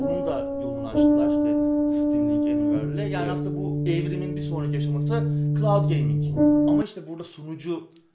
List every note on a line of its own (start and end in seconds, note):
0.00 0.91 C#4
0.94 2.74 D4
2.74 6.36 D3
6.36 6.81 D4